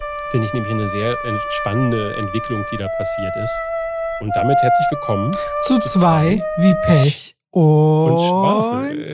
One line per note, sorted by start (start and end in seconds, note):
0.00 2.81 D5
2.82 4.24 E5
4.27 4.91 F5
4.91 6.32 D5
6.36 7.04 D#5